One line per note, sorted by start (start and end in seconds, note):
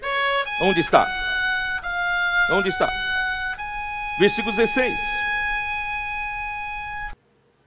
0.02 0.45 C#5
0.45 0.90 G#5
0.92 1.81 F#5
1.82 2.67 F5
2.67 3.57 F#5
3.57 7.13 G#5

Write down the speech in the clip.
Onde está? Onde está? Versículo 16.